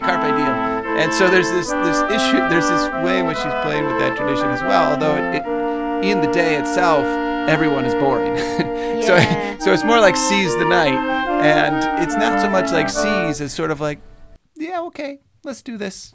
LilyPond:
<<
  \new Staff \with { instrumentName = "flute" } { \time 4/4 \tempo 4 = 144 a'2 c''2 | d''4 e''4 d''4 e''4~ | e''4 c''4 d''4 e''4 | f''1~ |
f''1~ | f''2. g''4 | a''4 ais''4 a''8 g''8 f''4 | g''4 f''4 e''4 d''4 | }
  \new Staff \with { instrumentName = "oboe" } { \time 4/4 e'2 a'2 | g'2.~ g'8 a'8 | b'4 a'4. g'4. | a'4 ais'2.~ |
ais'1~ | ais'1 | c''4 d''4 c''4. ais'8~ | ais'4 a'4. g'8 fis'4 | }
  \new Staff \with { instrumentName = "clarinet" } { \time 4/4 c'2 e'2 | d'4 c'4 d'4 c'4 | b4 e'4 d'4 c'4~ | c'4 d'2.~ |
d'1~ | d'2. dis'4~ | dis'4 f'4 dis'4 f'4 | dis'8 d'4. cis'4 a4 | }
  \new Staff \with { instrumentName = "bassoon" } { \time 4/4 a4 a,4 a2 | b4 c'4 b4 c'4 | gis4 a4 b4 c'4 | f4 ais2.~ |
ais1~ | ais2. dis'8 d'8 | c'4 ais4 c'4 d'4 | dis'4 a8 g8 a,8 g,8 d4 | }
>>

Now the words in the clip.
Carpe diem. And so there's this this issue. There's this way in which she's playing with that tradition as well. Although it, it in the day itself, everyone is boring. Yeah. so so it's more like seize the night, and it's not so much like seize as sort of like, yeah, okay, let's do this.